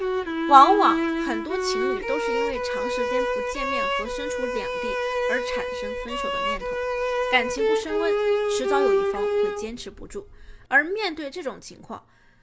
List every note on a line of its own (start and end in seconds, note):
0.00 0.25 F#4
0.25 1.49 E4
1.49 1.99 F#4
2.02 2.53 A#4
2.53 3.54 B4
3.54 4.04 C#5
4.04 6.07 B4
6.08 6.59 C#5
6.59 7.57 B4
7.57 7.82 A4
7.88 8.63 G#4
8.63 9.14 G4
9.15 9.66 G#4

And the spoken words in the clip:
往往很多情侣都是因为长时间不见面和身处两地而产生分手的念头，感情不升温，迟早有一方会坚持不住。而面对这种情况，